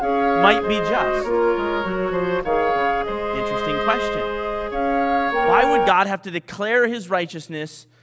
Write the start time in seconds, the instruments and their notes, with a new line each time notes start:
0.00 bassoon C#4, clarinet G#4, oboe C#5, flute F5
0.62 bassoon G#3, oboe C5, flute D#5
0.95 clarinet F#4
1.20 bassoon A#3, clarinet F4, oboe A#4, flute C#5
1.57 bassoon G#3
1.83 bassoon F#3, clarinet F#4
2.11 bassoon F3, oboe C5
2.44 bassoon D#3, clarinet G#4, oboe C#5, flute F5
2.73 bassoon C#3
3.03 bassoon G#3, oboe C5, flute D#5
4.70 bassoon C#4, oboe C#5, flute F5
5.31 bassoon A#3, clarinet A#4, flute G5